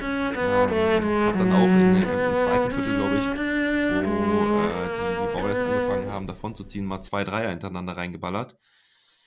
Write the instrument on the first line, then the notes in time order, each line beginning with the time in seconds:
cello
0.00 C#4
0.35 B3
0.68 A3
1.01 G#3
1.34 F#3
2.05 B3
2.71 C#4
3.36 D4
4.04 G#3
4.70 A#3
5.40 B3